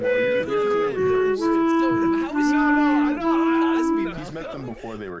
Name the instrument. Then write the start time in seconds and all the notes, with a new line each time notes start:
clarinet
0.00 B4
0.46 G#4
0.92 F#4
1.37 E4
2.30 D4
3.19 E4